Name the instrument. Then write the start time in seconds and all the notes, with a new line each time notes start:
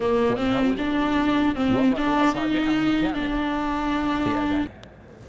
viola
0.00 A#3
0.36 C4
0.78 D4
1.55 C4
1.97 D4
2.35 D#4
3.13 D4